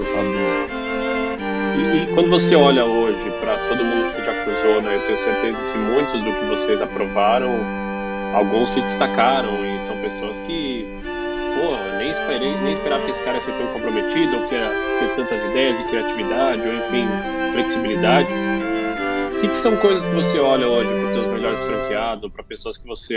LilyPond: <<
  \new Staff \with { instrumentName = "violin" } { \time 4/4 \tempo 4 = 87 c''4 f''4 g''4 a''4~ | a''4 g''4 f''4 g''4 | a''4.~ a''16 g''2~ g''16~ | g''1 |
a''4 g''4 ais''2 | a''4 g''4 a''2 | g''2 a''8 g''8 f''4 | e''4 d''2 e''4 | }
  \new Staff \with { instrumentName = "violin" } { \time 4/4 g'4 c''4 ais'4 a'4 | d''2~ d''8 c''8 b'4 | e''4 d''4 b'2~ | b'1 |
d''1~ | d''4. c''4. d''4~ | d''4 c''2~ c''8 g'8~ | g'8 c''4. b'4 c''4 | }
  \new Staff \with { instrumentName = "viola" } { \time 4/4 dis'8 d'8 c'4 d'8 e'8 f'4~ | f'4 g'8 f'8 ais'8 a'8 g'4~ | g'4 fis'4 d'2~ | d'1 |
f'4 g'2. | f'4 g'4 f'2~ | f'4 e'4 f'8 e'4 d'8 | e'8 f'16 g'16 a'4 g'2 | }
  \new Staff \with { instrumentName = "cello" } { \time 4/4 c'8 ais8 a4 g4 f4 | ais4. c'8 d'8 dis'8 e'8 d'8 | c'4 d'4 g2~ | g1 |
d'4 ais8 a8 g8 a8 ais8 c'8 | d'4 e'4 f'8 e'8 d'8 c'8 | ais8 g8 c'4 f8 g8 a8 b8 | c'8 a8 f8 d8 g4 c4 | }
>>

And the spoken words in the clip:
o sábado domingo. E, e quando você olha hoje para todo mundo que você já cruzou, né, eu tenho certeza que muitos do que vocês aprovaram, alguns se destacaram e são pessoas que, pô, nem, esperei, nem esperava que esse cara ia ser tão comprometido ou que ia ter tantas ideias e criatividade ou, enfim, flexibilidade que, que são coisas que você olha hoje para os seus melhores franqueados ou para pessoas que você